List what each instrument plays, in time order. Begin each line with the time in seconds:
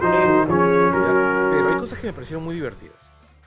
0.00 tuba F3, trombone D#4, horn F#4, trumpet C5
0.24 tuba D#3
0.47 tuba F3, trombone C#4, horn G#4, trumpet C#5
0.92 tuba F#3, horn F#4, trumpet A#4